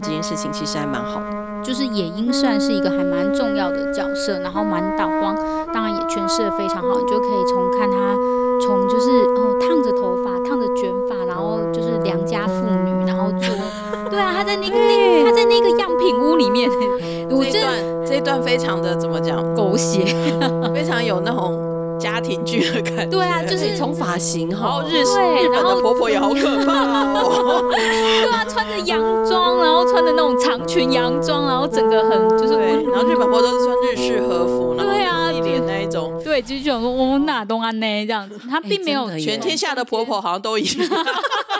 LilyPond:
\new Staff \with { instrumentName = "bassoon" } { \time 4/4 \tempo 4 = 53 gis2 cis'2 | dis'4 e'4 b2~ | b2 e4 fis4 | gis4 ais4 b4 e4~ |
e1~ | e2 b4 cis'4 | b8 a8 gis8 a8 b4 e4 | a4 b4 b,4 e4 | }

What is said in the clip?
这件事情其实还蛮好的。就是也英算是一个还蛮重要的角色，然后满岛光当然也诠释的非常好，你就可以从看他从就是哦烫着头发、烫着卷发，然后就是良家妇女，然后做对啊，他在那个那个他在那个样品屋里面，我这一段这一段非常的怎么讲狗血，非常有那种。家庭剧的感觉，对啊，就是从发型哈，然后日日本的婆婆也好可怕哦， 对啊，穿着洋装，然后穿着那种长裙洋装，然后整个很就是温柔，然后日本婆婆都是穿日式和服，然后就一脸那一种，对，就是这种说我们哪东安呢这样子，她并没有全天下的婆婆好像都一样，